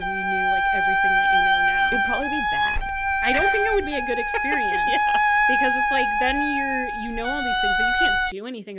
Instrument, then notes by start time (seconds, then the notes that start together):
violin
0.00 G5
2.22 G#5
2.80 G5
3.91 G#5
7.24 F#5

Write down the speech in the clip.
and you knew like everything that you know now It'd probably be bad. i don't think it would be a good experience Yeah. because it's like then you're you know all these things but you can't do anything